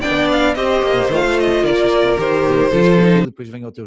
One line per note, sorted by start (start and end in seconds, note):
0.00 0.55 B3
0.00 0.55 D4
0.00 0.55 D5
0.00 0.27 G5
0.31 0.54 F5
0.54 0.82 C4
0.54 1.09 G4
0.54 1.64 C5
0.54 1.08 D#5
0.82 1.09 A#3
1.10 1.62 A3
1.10 2.17 F4
1.10 1.39 F5
1.39 1.65 D#5
1.62 2.16 A#3
1.62 2.70 A#4
1.62 2.19 D5
2.17 2.72 D#3
2.17 2.71 G4
2.17 3.25 C5
2.70 3.25 F3
2.70 3.00 F4
2.70 3.24 A4
3.00 3.25 D#4